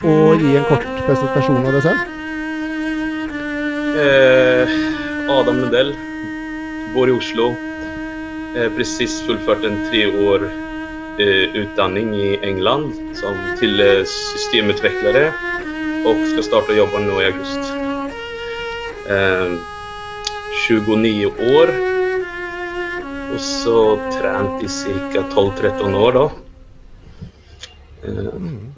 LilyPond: \new Staff \with { instrumentName = "cello" } { \time 4/4 \tempo 4 = 73 gis8 ais8 c'4 f'8 dis'4. | d'4 dis'4 d'4 dis'4~ | dis'1~ | dis'1 |
f'8 fis'8 gis'4 fis'8 f'8 dis'4 | gis'4 cis'4 ais'4 gis'4~ | gis'2 fis'4 f'4 | cis'4 c'4 cis'4 c'4 | }